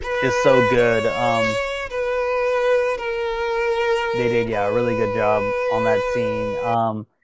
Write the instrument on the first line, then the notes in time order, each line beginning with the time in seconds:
violin
0.02 B4
0.77 C#5
1.90 B4
2.97 A#4
4.51 B4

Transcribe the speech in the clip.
just so good. Um, they did, yeah, a really good job on that scene. Um,